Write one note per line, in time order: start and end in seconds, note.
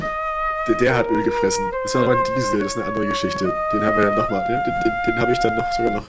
0.00 0.86 D#5
0.86 1.71 A#4
1.71 2.57 C5
2.59 3.44 C#5
3.44 4.28 D#5
4.28 5.99 F5